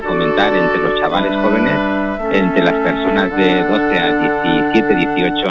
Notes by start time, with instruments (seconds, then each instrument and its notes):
0.00 bassoon D3, clarinet F#4, oboe A4, flute D5
1.09 bassoon G3, clarinet D4, oboe B4, flute E5
2.17 bassoon A3, clarinet C#4
2.23 oboe A4
3.28 bassoon D3, clarinet D4, flute F#5